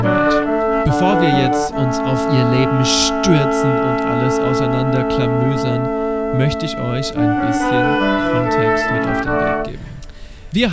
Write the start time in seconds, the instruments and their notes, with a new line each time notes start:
0.00 bassoon F#3, clarinet D4, oboe F#4, flute D5
0.24 bassoon D3
0.44 bassoon A3, oboe A4, flute E5
0.63 clarinet C#4
0.85 bassoon D3, clarinet D4, flute F#5
1.08 bassoon E3
1.31 bassoon F#3
1.49 bassoon D3
1.70 bassoon A3, clarinet C#4, flute E5
7.13 bassoon D4, clarinet D4, flute F#5
7.37 bassoon C#4
7.59 bassoon B3, oboe B4
7.81 bassoon A3
7.98 bassoon G3, flute E5
8.23 bassoon E3
8.44 bassoon A3, oboe A4
8.83 bassoon A2, clarinet C#4
9.06 oboe G4
9.23 bassoon D3, clarinet A3, oboe F#4, flute D5